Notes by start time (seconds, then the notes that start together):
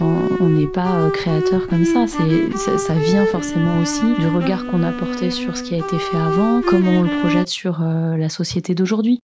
0.00 F#4
0.84 G4
1.27 F#4
1.69 E4
2.12 D4
2.29 E4
2.51 G4
2.95 A4
3.35 D4
4.40 C4
4.48 B3
5.79 G4
6.63 F4
6.82 D#4
7.04 D4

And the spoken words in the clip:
On n'est pas euh, créateur comme ça. C'est ça, vient forcément aussi du regard qu'on a porté sur ce qui a été fait avant, comment on le projette sur euh, la société d'aujourd'hui.